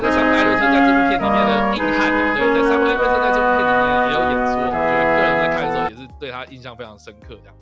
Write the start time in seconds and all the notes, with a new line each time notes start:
0.00 C4 D#4 G#4 D#5
0.60 C#4 F5
1.18 G3 A#3 A#4 D#5
1.47 C#5
1.76 G#3 D#4 G#4 B4
2.36 A#3 C#4 C#5
2.63 F#4
2.95 B3 D#5
4.10 B2
4.71 E3 G#4 E5
5.59 A4 F#5